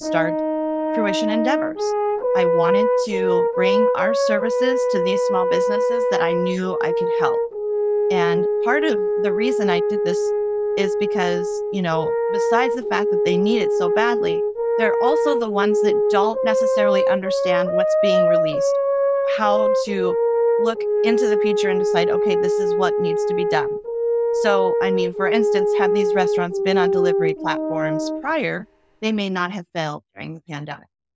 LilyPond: \new Staff \with { instrumentName = "horn" } { \time 4/4 \tempo 4 = 68 dis'2 gis'8 b'4 ais'8 | b'8 cis''8 b'2~ b'8 ais'8~ | ais'8 gis'2.~ gis'8~ | gis'4. ais'4 gis'4.~ |
gis'8 ais'4 gis'4 c''4 cis''8 | dis''4 cis''4 c''8 ais'4 gis'8~ | gis'2. ais'4~ | ais'8 gis'4. g'4 dis'4 | }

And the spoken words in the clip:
start Fruition Endeavors. I wanted to bring our services to these small businesses that I knew I could help. And part of the reason I did this is because, you know, besides the fact that they need it so badly, they're also the ones that don't necessarily understand what's being released, how to look into the future and decide, okay, this is what needs to be done. So, I mean, for instance, had these restaurants been on delivery platforms prior, they may not have failed during the pandemic.